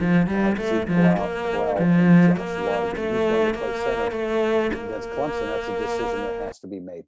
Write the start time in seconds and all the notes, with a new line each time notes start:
0.00 F3
0.26 G3
0.57 A3
0.87 F3
1.16 A#3
1.78 F3
2.36 A#3
2.95 A3
3.54 A#3
4.11 A3
4.73 A#3